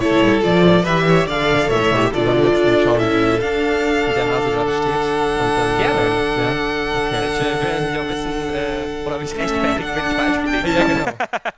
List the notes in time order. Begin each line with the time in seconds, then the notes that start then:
0.00 A3 E4 A4 C#5
0.21 G3
0.41 F3 F4 D5
0.82 E3 G4 B4 E5
1.08 C#5
1.26 D3 A4 D5 F5
1.67 A2 C#5 E5
1.94 G4
2.10 D3 F4 A4 D5
2.53 D4
2.97 C#4 E4 E5
3.40 D4 F5
4.24 D3
4.66 F#5
9.33 A3 C#4 E5
9.78 D4 F#5
10.45 G5
10.62 C#4 E4 A5